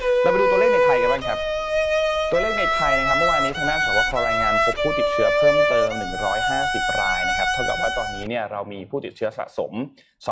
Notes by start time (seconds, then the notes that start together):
0.00 B4
1.21 D#5
2.33 E5
3.54 F#5
4.16 E5
4.76 D5
5.89 F#5